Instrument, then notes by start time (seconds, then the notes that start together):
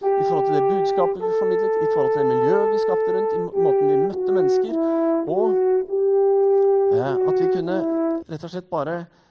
horn
0.01 G4
1.19 A4
3.52 G4
4.12 F#4
4.67 E4
5.26 F#4
5.88 G4
7.05 F#4
7.65 E4